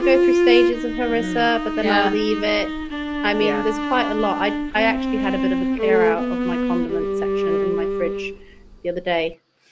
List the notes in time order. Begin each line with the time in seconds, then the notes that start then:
0.00 F4
0.72 D#4
2.90 D4
4.75 C4
5.78 A3
6.17 B3
6.88 G3